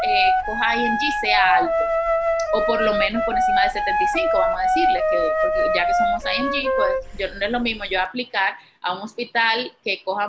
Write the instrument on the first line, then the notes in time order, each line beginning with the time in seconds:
flute
0.00 F#5
0.42 G#5
1.24 F#5
1.64 E5
2.45 D#5
3.13 E5
3.29 F#5
3.74 G#5
4.14 E5
4.56 F#5
4.97 D#5
5.78 F5
6.22 C#5
6.62 C5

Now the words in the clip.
eh, coja ING sea alto o por lo menos por encima de 75, vamos a decirle, que porque ya que somos IMG, pues yo, no es lo mismo yo aplicar a un hospital que coja